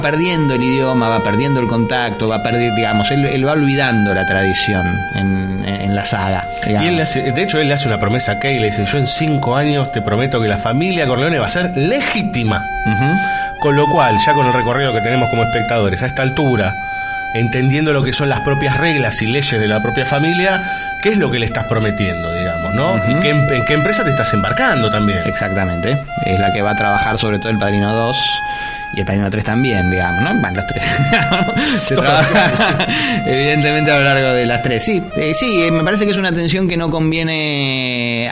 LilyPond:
\new Staff \with { instrumentName = "violin" } { \time 4/4 \tempo 4 = 53 ais'2 f''4 g''4~ | g''4 f''2.~ | f''2. g''4 | a''4 f''4 g''2 |
gis''4 g''2 e''4~ | e''2. f''8 g''8 | gis''2 g''4 f''4 | dis''4 f''2 dis''4 | }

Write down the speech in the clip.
perdiendo el idioma, va perdiendo el contacto, va perdiendo, digamos, él, él, va olvidando la tradición en, en la saga. Digamos. Y él hace, de hecho, él le hace una promesa a Kay, le dice, yo en cinco años te prometo que la familia Corleone va a ser legítima. Con lo cual, ya con el recorrido que tenemos como espectadores a esta altura, entendiendo lo que son las propias reglas y leyes de la propia familia, qué es lo que le estás prometiendo, digamos, ¿no? Y qué, em, en qué empresa te estás embarcando también. Exactamente. Es la que va a trabajar sobre todo el Padrino 2 y el Padrino 3 también, digamos, ¿no? Van los tres. Se trabaja evidentemente a lo largo de las tres. Sí, eh, sí, eh, me parece que es una tensión que no conviene